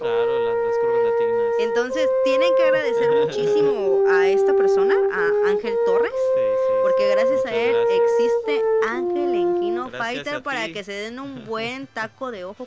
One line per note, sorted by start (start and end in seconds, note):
0.00 1.87 A#4
1.88 2.82 C5
2.83 3.29 A#4
3.31 3.75 G#4
3.75 5.13 G4
5.13 5.60 G#4
5.62 6.09 A#4
6.10 7.51 C5
7.51 8.43 A#4
8.43 8.90 A4
8.91 9.85 F4